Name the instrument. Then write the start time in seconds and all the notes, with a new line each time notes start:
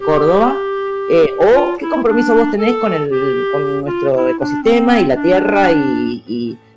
clarinet
0.00 G4
1.52 F4
1.79 E4
2.06 D4
2.55 A4
3.09 G4
3.84 F4
4.14 E4
4.38 D4
4.62 C4
5.12 D4